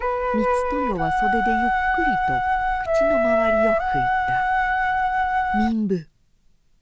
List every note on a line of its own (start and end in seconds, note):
0.00 0.94 B4
0.97 2.86 F#5
2.86 3.79 E5
3.79 5.69 F#5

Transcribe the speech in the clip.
光豊は袖でゆっくりと口の周りを拭いた「民部」